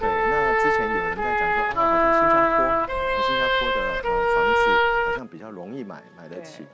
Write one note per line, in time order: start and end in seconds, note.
0.00 1.15 A4
1.16 1.74 G#4
1.75 2.87 E4
2.87 4.03 C5
4.03 5.19 A#4